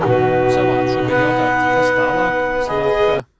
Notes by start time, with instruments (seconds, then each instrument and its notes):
0.00 double bass B2, viola D#4, saxophone F#4
0.06 clarinet B4
1.08 double bass B3, saxophone B4, clarinet F#5
2.67 viola G#4, clarinet D#5